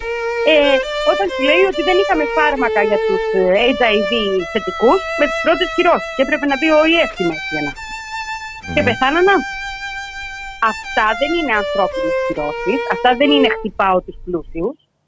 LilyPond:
\new Staff \with { instrumentName = "violin" } { \time 4/4 \tempo 4 = 141 ais'4. c''8 d''4 c''4 | d''4 ais'4 a'2~ | a'16 d''2 e''4.~ e''16~ | e''2.~ e''16 g''8.~ |
g''16 e''8 f''8 g''4 a''4.~ a''16~ | a''16 g''2.~ g''8.~ | g''4 a''8 g''8 f''4 d''4 | c''4 ais'2 a'4 | }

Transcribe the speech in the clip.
Ε, όταν σου λέει ότι δεν είχαμε φάρμακα για τους HIV θετικούς με τις πρώτες κυρώσεις. Και έπρεπε να μπει ο ΟΗΕ στη μέση για να έχουμε. Και πεθάναν άνθρωποι. Αυτά δεν είναι ανθρώπινες κυρώσεις. Αυτά δεν είναι χτυπάω τους πλούσιους.